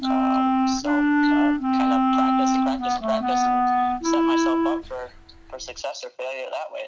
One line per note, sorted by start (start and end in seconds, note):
0.00 0.80 C4
0.83 1.59 D4
1.59 2.78 C4
2.78 2.98 B3
3.00 3.20 A3
3.20 4.00 B3
4.00 4.80 E4